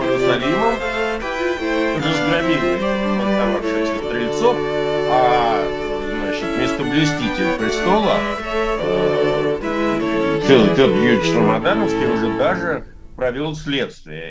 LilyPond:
<<
  \new Staff \with { instrumentName = "violin" } { \time 4/4 \tempo 4 = 150 c''8 d''8 e''4 f''4 g''4~ | g''4 f''4 e''4 d''4~ | d''4 cis''4 d''2~ | d''1 |
e''4 fis''4 g''4 fis''4 | e''2 d''2 | e''4 cis''4 d''4 b'4~ | b'4 a'2. | }
  \new Staff \with { instrumentName = "violin" } { \time 4/4 g'4 c''2 b'4 | c''4 d''4 c''2 | b'4 a'2.~ | a'1~ |
a'2 b'8 cis''8 d''4~ | d''4 cis''4 a'2 | b'4 a'4. gis'8 a'4 | gis'4 e'2. | }
  \new Staff \with { instrumentName = "viola" } { \time 4/4 e'8 f'8 g'4 a'4 g'8 f'8 | e'4 d'4 e'8 f'8 g'8 d'8 | g'8 f'8 e'4 fis'2~ | fis'1 |
e'4 d'4. e'8 fis'8 d'8 | b'4 a'4 fis'2 | e'2 d'8 e'8 fis'4 | e'8 d'8 cis'2. | }
  \new Staff \with { instrumentName = "cello" } { \time 4/4 c4 c'8 b8 a4 e'4 | a4 b4 c'4 g4~ | g4 a4 d2~ | d2. d'4 |
cis'4 d'4 b4 a4 | gis4 a4 d2 | gis4 a8 cis'8 fis8 e8 d4 | e4 a,2. | }
>>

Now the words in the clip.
Иерусалимом разгромило этих сбунтовавшихся стрельцов, а значит, местоблюститель престола– Федор, Федор Юрьевич Рамадановский уже даже провел следствие.